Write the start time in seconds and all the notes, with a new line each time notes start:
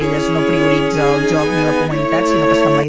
0.00 C#4 E4 G#4 C#5
0.94 D#4 G#5
1.42 B3
1.90 A3 E4 C#5